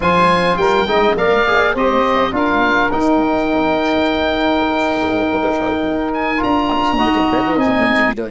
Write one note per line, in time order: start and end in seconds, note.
0.00 0.56 F3
0.00 0.86 F4
0.00 0.58 C5
0.00 0.57 G#5
0.56 0.86 G3
0.56 0.88 A#4
0.56 1.15 G5
0.87 1.16 G#3
0.87 1.17 D#4
0.87 1.17 D#5
1.16 1.74 A#3
1.16 1.46 A#4
1.16 1.73 D5
1.16 1.75 F5
1.47 1.76 G#4
1.73 2.32 C4
1.73 2.32 G4
1.73 2.31 C5
1.73 2.34 D#5
2.32 2.90 D4
2.32 2.90 F4
2.32 6.98 A#4
2.32 2.91 F5
2.91 6.37 D#4
2.91 6.41 D#4
2.91 6.12 G5
6.13 6.42 G#5
6.37 6.95 F4
6.37 7.59 A#5
6.43 7.00 D4
6.98 7.56 D#4
6.98 7.56 F#4
6.98 8.13 D#5
7.56 8.13 C4
7.56 8.13 D#4
7.56 8.13 G#5